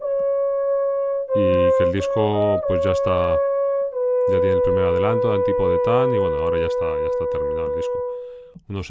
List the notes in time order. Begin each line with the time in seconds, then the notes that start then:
0.00 C#5
1.28 C5
1.97 C#5
2.31 D#5
2.62 C#5
3.92 B4